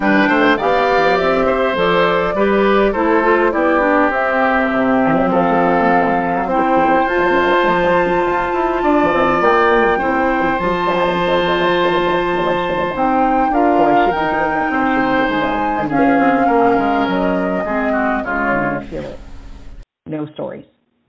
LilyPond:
<<
  \new Staff \with { instrumentName = "flute" } { \time 4/4 \tempo 4 = 102 g''4 f''4 e''4 d''4~ | d''4 c''4 d''4 e''4~ | e''4 f''2 g''4 | a''1 |
g''2 a''2~ | a''2 g''4 f''4 | g''2 gis''4 f''4~ | f''4 dis''2 cis''4 | }
  \new Staff \with { instrumentName = "oboe" } { \time 4/4 b'8 c''8 d''4. c''4. | b'4 a'4 g'2~ | g'4 a'2 c''4~ | c''2. d''4~ |
d''4 c''2.~ | c''2. ais'4~ | ais'4 c''2 gis'4 | ais'2 gis'8 fis'8 f'4 | }
  \new Staff \with { instrumentName = "clarinet" } { \time 4/4 d'4 g'2 a'4 | g'4 e'8 f'8 e'8 d'8 c'4~ | c'2. e'4 | f'1~ |
f'4 e'4 f'2~ | f'2 dis'4 f'4 | dis'2. cis'4~ | cis'2 c'4 gis4 | }
  \new Staff \with { instrumentName = "bassoon" } { \time 4/4 g8 a8 b4 c'4 f4 | g4 a4 b4 c'4 | c4 f2 c'4 | f'4 f4 f'8 e'8 d'8 c'8 |
ais4 c'4 f2~ | f2 c'4 d'4 | dis'4 c'4 gis4 cis'8 c'8 | ais8 gis8 fis4 gis4 cis4 | }
>>